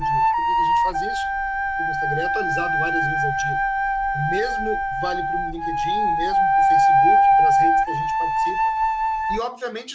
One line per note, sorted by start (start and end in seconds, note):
0.00 0.33 A5
0.33 0.91 A#5
0.92 5.54 G5
5.55 6.31 G#5
6.31 7.85 G5
7.85 9.38 A5